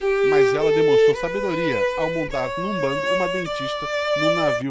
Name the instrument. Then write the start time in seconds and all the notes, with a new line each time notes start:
violin
0.00 G4
0.59 A4
1.13 B4
2.31 C#5
3.45 D5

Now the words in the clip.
mas ela demonstrou sabedoria ao montar num bando uma dentista num navio